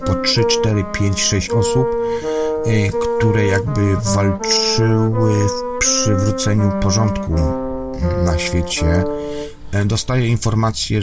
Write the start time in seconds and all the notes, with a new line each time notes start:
0.00 C4
0.35 A#3
0.70 G#3
1.47 A#3
2.21 D#3
2.90 A#3
3.65 G#3
4.03 G3
4.38 A3
5.11 B3
5.82 C4
6.56 G3
7.29 C3
8.00 F3
8.75 D3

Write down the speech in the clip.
po 3, 4, 5, 6 osób, e, które jakby walczyły w przywróceniu porządku na świecie. E, dostaję informację,